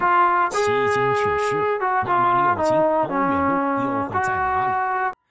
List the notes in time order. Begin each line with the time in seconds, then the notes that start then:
0.00 F4
0.53 G#4
1.80 F#4
2.06 F4
2.57 D#4
3.08 C#4
4.13 F#4